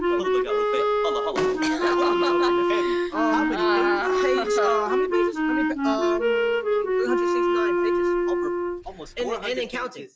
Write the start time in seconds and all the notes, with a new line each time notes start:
0.00 F4
0.21 F#4
0.45 G#4
1.33 F#4
1.54 D#4
1.77 F4
3.11 D#4
3.55 F4
4.00 F#4
4.42 G#4
4.86 F#4
5.08 F4
5.31 D#4
5.74 C#4
5.98 F4
6.19 A#4
6.63 G#4
6.83 F#4
7.06 F4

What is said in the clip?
Wait. Hold the book out real quick. Hold on, hold on. Let me open this. Heavy. Um, how many Uh. pages? Page. Uh, how many pages? How many? Pa- um, three hundred sixty-nine pages. Over almost And, 400 and in counting.